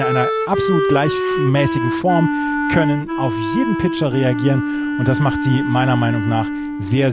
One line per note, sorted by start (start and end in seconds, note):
0.00 0.49 A4
0.51 1.00 G4
1.00 1.51 F#4
1.52 2.02 E4
2.04 3.05 D4
3.05 4.07 E4
4.08 7.10 D4